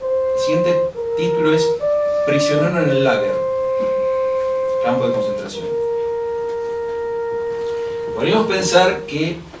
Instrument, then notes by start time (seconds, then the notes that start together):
horn
0.00 C5
0.94 A#4
1.80 D5
2.75 C5
5.53 A#4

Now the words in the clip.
El siguiente título es Prisionero en el lager, campo de concentración. Podríamos pensar que